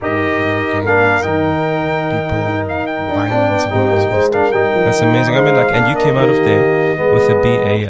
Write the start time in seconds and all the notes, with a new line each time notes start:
0.01 D#4 G4 A#4 D#5
0.84 A#3 D4 F5
1.22 D#3 D#4 G5
2.44 D#4
2.68 F5
2.86 G5
3.08 D4
3.29 C4 D4 D5
3.48 B3
3.70 C4 D#4 G4
3.89 A#3
4.10 G#3 C5
4.31 D4 A#4 F5
4.51 G3 D#4 G5
4.74 F3
4.94 D#3
5.13 C5
5.25 D5
5.33 G#3 C5 F5
5.72 D4 A#4
5.78 A#3
5.95 D#5
6.15 D#3 A#3 G4
6.96 G#3 B3 G#4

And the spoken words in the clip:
of you know gangs and people, violence and all that sort of stuff. Yeah. That's amazing. I mean, like, and you came out of there with a BA,